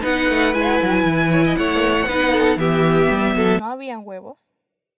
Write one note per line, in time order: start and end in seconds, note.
0.00 0.29 B3
0.00 0.52 D#4
0.00 1.28 B4
0.00 0.53 F#5
0.29 0.54 A3
0.53 0.80 G#3
0.53 2.07 E4
0.53 1.55 G#5
0.82 1.04 F#3
1.04 1.55 E3
1.31 1.44 C#5
1.45 1.57 D#5
1.55 2.06 A3
1.55 2.07 C#5
1.55 2.58 F#5
2.06 2.56 B3
2.06 2.58 D#4
2.06 2.32 B4
2.32 2.58 A4
2.56 3.07 E3
2.56 3.59 B3
2.56 3.35 G4
2.56 3.59 E5
3.09 3.35 G3
3.35 3.59 F#3
3.35 3.59 A4